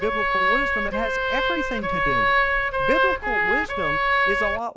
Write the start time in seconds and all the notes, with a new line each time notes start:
0.00 C#5
0.91 C5
1.82 C#5
2.72 C5
3.22 G#4
3.68 C#5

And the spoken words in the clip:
biblical wisdom? It has everything to do. Biblical wisdom is a lot